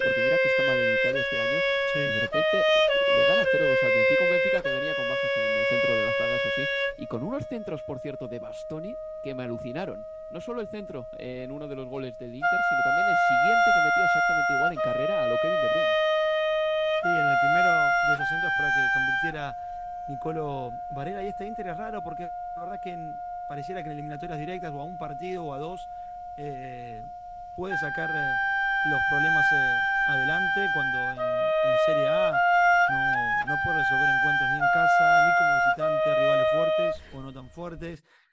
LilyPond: \new Staff \with { instrumentName = "clarinet" } { \time 4/4 \tempo 4 = 52 c''4 cis''4 dis''8 cis''8 c''4 | cis''2 dis''2~ | dis''2~ dis''8. f''4~ f''16~ | f''8. dis''2 f''4 g''16~ |
g''8. f''2.~ f''16~ | f''1 | g''2. dis''4 | f''8 g''16 gis''16 g''4 f''4 dis''4 | }